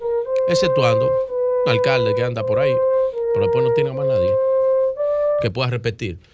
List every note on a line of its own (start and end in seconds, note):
0.00 0.25 A#4
0.25 1.28 C5
1.28 2.33 B4
2.37 3.12 C5
3.12 3.91 A#4
3.91 4.95 C5
4.95 5.48 D5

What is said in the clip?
exceptuando un alcalde que anda por ahí, pero después no tiene más nadie que pueda repetir.